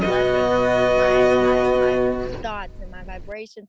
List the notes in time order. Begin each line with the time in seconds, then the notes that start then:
0.00 B2 B3 F#4 D#5